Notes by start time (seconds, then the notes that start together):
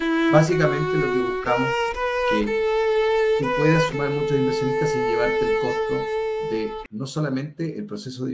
0.00 E4
0.49 F#4
1.45 A#4
1.94 B4
2.46 A4
3.42 B4
3.92 A4